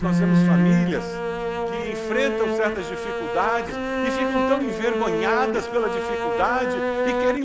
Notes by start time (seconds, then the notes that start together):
0.01 F3
0.94 A#3
1.85 A3
2.76 A#3
3.70 C4
4.61 A3
5.58 A#3
6.45 B3